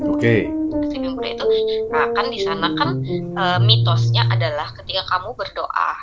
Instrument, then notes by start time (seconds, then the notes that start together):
tuba
0.00 D4
0.43 D#4
0.71 D4
0.94 C4
1.16 A#3
1.41 A3
1.90 A#3
2.36 G3
2.59 D#3
2.83 C3
3.08 F3
3.54 A#2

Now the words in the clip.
Oke. Sleeping Buddha itu nah kan di sana kan eh, mitosnya adalah ketika kamu berdoa